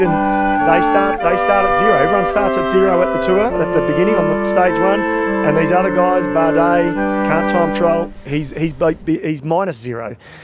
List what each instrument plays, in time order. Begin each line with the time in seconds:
0.00 bassoon G3, clarinet D4, oboe B4, flute G5
0.58 bassoon A3, oboe C#5
1.17 bassoon B3, clarinet G4, oboe D5, flute F5
2.31 bassoon C4, oboe C5, flute E5
2.91 oboe B4
3.48 bassoon F3, clarinet F4, oboe A4, flute D5
4.04 bassoon G3
4.64 bassoon A3, clarinet E4, flute C5
5.24 bassoon G3
5.78 bassoon F#3, clarinet D4
6.35 bassoon D3
6.93 bassoon G3, oboe G4, flute B4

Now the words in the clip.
And they start they start at zero. Everyone starts at zero at the tour at the beginning on the stage one. And these other guys, Bardet can't time trial. He's he's he's minus zero.